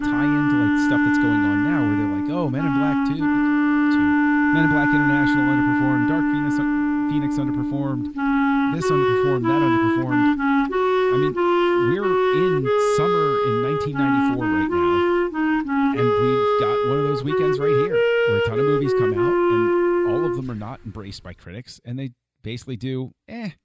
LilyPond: \new Staff \with { instrumentName = "clarinet" } { \time 4/4 \tempo 4 = 94 d'1 | cis'4 d'2.~ | d'1~ | d'8. cis'4 fis'4 e'4 d'16~ |
d'16 cis'8 fis'4 f'4 fis'4 gis'16~ | gis'4.~ gis'16 cis'8. dis'8 f'4 | dis'8 cis'8 gis'2 fis'8 gis'8 | ais'4 gis'8 fis'8 f'2 | }